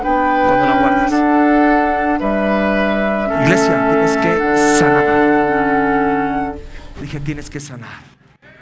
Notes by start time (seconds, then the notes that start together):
0.00 B3 D4 B4 G5
0.57 C#4
1.09 D4 A4 F#5
2.19 G3 B4 E5
3.25 C#4 A4
3.32 A3
4.36 D3 D4 F#5
5.45 C#4